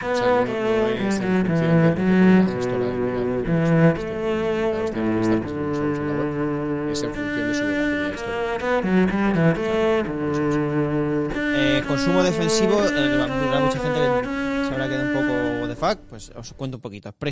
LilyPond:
\new Staff \with { instrumentName = "cello" } { \time 4/4 \tempo 4 = 122 b4 a4 g8 fis8 e4 | fis4 b,2 e4 | a2 a,4 d4~ | d2~ d8 d'4.~ |
d'8 ais4 b8 fis8 g8 e8 a8~ | a8 d2~ d8 d'4 | cis'4 a4 d'4 c'4 | b4 cis'4 d'2 | }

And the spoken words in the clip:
O sea, no, no es en función de lo que pone la gestora de indicadores de riesgos, sino que este, el indicador este de Morningstar, que es el que mostramos en la web, es en función de su volatilidad histórica, Claro. por ejemplo. O sea, que por eso es. Eh, consumo defensivo, eh, habrá mucha gente que se habrá quedado un poco de fuck, pues os cuento un poquito.